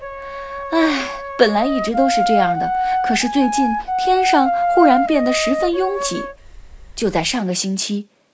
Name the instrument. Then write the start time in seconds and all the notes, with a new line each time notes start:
flute
0.00 C#5
1.57 D#5
1.92 F5
2.53 F#5
3.19 G#5
3.85 F#5
4.45 F5
5.07 D#5
5.72 C#5